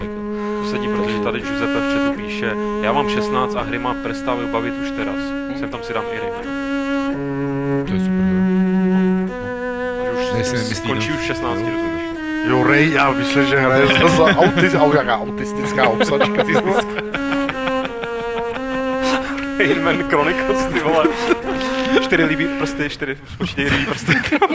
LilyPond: \new Staff \with { instrumentName = "cello" } { \time 4/4 \tempo 4 = 84 gis2 cis'4 gis4~ | gis4 cis'2. | ais4 cis'4 cis4 fis4~ | fis4 b2 e'4~ |
e'4 dis'4 cis'4 c'4 | cis'4 gis2. | cis'8 c'8 ais4 c'4 cis'4~ | cis'16 c'8. ais4 c'4 cis'4 | }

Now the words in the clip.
Jako. To sedí, protože Takže... tady Giuseppe v chatu píše, já mám 16 a hry má prestávají bavit už teraz. Hmm? Sem tam si dám i Raymana. To je super hra. Až už ne, s tím skončí už 16, jo, rozumíš? Jo, Ray, já myslím, že hraje za, za autis, au, jaká autistická obsačka. Rainman Chronicles, ty vole. Čtyři líbí prsty, čtyři spočítej líbí prsty.